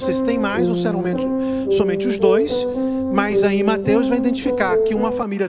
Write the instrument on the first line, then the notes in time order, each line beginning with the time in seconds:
tuba
0.01 C4
0.55 F3
1.12 C4
1.65 G3
2.19 A3
2.49 B3
2.74 C4
3.30 G3
3.84 C4
4.44 B3
4.67 A3
4.96 B3